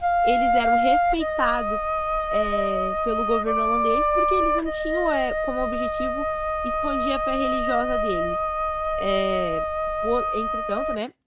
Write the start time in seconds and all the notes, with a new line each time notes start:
0.00 F5
1.18 D#5
3.45 D5
4.64 D#5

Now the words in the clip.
eles eram respeitados é, pelo governo holandês porque eles não tinham é, como objetivo expandir a fé religiosa deles. É, por, entretanto, né,